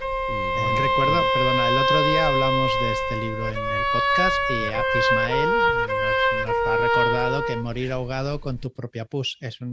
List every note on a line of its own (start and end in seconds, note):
0.00 3.53 C5
3.54 4.71 C#5
4.73 5.28 C5
5.28 5.87 A#4
5.87 6.46 C5
6.47 7.64 A#4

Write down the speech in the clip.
Y eh, bueno, Recuerdo, perdona, el otro día hablamos de este libro en el podcast y Ismael nos, nos, ha recordado que morir ahogado con tu propia pus es un